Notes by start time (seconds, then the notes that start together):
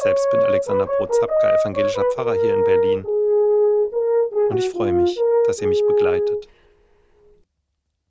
0.00 C#5
0.66 B4
0.86 C#5
1.09 A#4
1.28 D#5
1.73 C#5
1.94 B4
2.16 A#4
3.04 G#4
3.92 A#4
4.31 G#4
4.51 F#4
4.74 F4
5.16 A#4
5.58 G#4